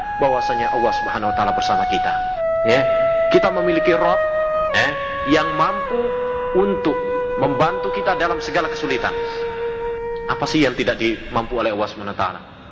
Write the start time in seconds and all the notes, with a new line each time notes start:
0.00 G#5
1.19 F#5
2.35 E5
3.51 D#5
4.69 C#5
5.87 B4
8.24 A#4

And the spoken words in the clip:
bahwasanya Allah Subhanahu wa taala bersama kita. Ya, kita memiliki Rob ya, yang mampu untuk membantu kita dalam segala kesulitan. Apa sih yang tidak dimampu oleh Allah Subhanahu wa taala?